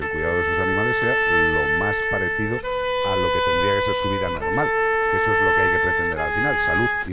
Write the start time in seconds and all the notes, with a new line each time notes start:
0.00 A4
2.63 B4
4.40 A4
6.15 G#4